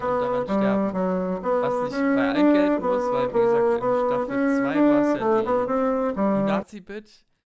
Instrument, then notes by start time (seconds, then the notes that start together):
bassoon
0.00 B3
0.47 G3
0.92 F#3
1.42 B3
1.90 C#4
2.33 D4
2.80 B3
3.32 A#3
3.79 B3
4.27 C#4
4.72 D4
5.19 A3
5.45 B3
5.66 C4
6.15 G3